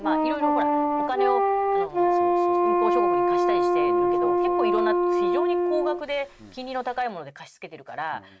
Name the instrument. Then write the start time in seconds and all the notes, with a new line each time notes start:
saxophone
0.00 D#4
0.36 D4
1.11 G4
1.89 F4